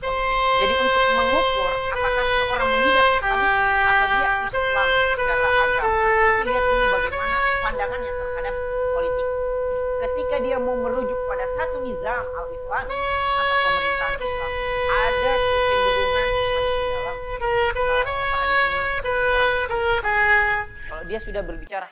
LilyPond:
\new Staff \with { instrumentName = "oboe" } { \time 4/4 \tempo 4 = 93 c''2. b'4 | c''4 g'2 c''4 | b'4 a'4 b'4 cis''4 | b'1~ |
b'1 | cis''2 b'2~ | b'2. ais'8 b'8 | cis''4. b'4 ais'8 gis'4 | }